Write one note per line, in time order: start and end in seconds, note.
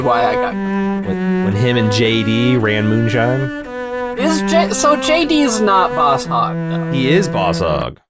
0.00 0.50 B3
0.50 1.02 G3
1.06 1.52 F#3
1.52 2.04 B3
2.10 2.60 C#4
2.60 3.64 D4
3.64 4.16 B3
4.18 4.69 G3
4.69 5.21 C4
5.23 6.24 B3
6.24 7.81 E3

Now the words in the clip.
why I got confused. when when him and JD ran moonshine. Is J- so JD's not Boss Hogg though? He is Boss Hogg,